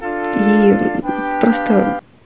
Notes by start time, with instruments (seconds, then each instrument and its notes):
0.00 bassoon D4, clarinet F4, oboe A4, flute F5
0.99 bassoon B3, clarinet D4, flute G5
1.06 oboe G4
1.51 flute F5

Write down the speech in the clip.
и просто